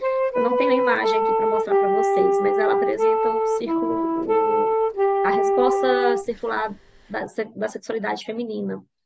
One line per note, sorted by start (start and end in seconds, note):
0.00 0.31 C5
0.31 0.97 B4
1.00 1.65 A4
1.65 2.95 G4
2.95 3.61 A4
3.63 4.25 E4
4.25 4.91 A4
4.94 6.25 G4